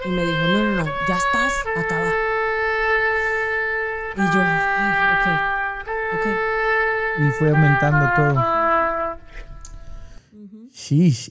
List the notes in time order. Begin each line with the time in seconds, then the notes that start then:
0.00 C5
0.85 C#5
1.64 A4
4.17 G4
5.86 A4
7.52 G4
7.91 F4
8.35 E4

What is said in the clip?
Y me dijo, no, no, no, ya estás, acaba. Y yo, ay, ok, ok. Y fue aumentando todo. Sheesh.